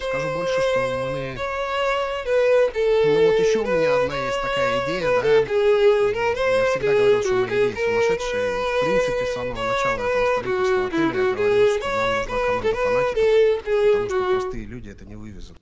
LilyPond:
\new Staff \with { instrumentName = "violin" } { \time 4/4 \tempo 4 = 132 c''2. cis''4~ | cis''4 b'4 a'2 | b'4 cis''2 b'8 a'8 | gis'4. ais'8 c''4 gis'4 |
fis'8 gis'8 ais'4 b'2~ | b'4 cis''4 b'4 fis'4 | e'8 fis'8 gis'4 cis''4 b'8. a'16 | b'4 a'4 gis'4 fis'4 | }